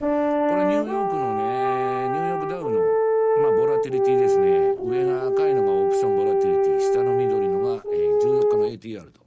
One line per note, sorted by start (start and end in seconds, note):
0.00 0.86 D4
0.86 2.60 G4
2.60 3.89 A4
3.89 4.76 G4
4.78 5.19 F#4
5.19 7.80 G4
7.84 8.71 G#4